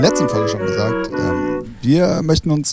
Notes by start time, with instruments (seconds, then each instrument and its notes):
0.00 bassoon B3, clarinet D4 F#4, flute D5
0.28 clarinet E4 G#4
0.54 bassoon F#3, clarinet F#4 A#4, flute C#5
0.84 clarinet E4
1.08 bassoon B2, clarinet D4 F#4, flute B4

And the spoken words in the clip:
letzten Folge schon gesagt. Ähm, wir möchten uns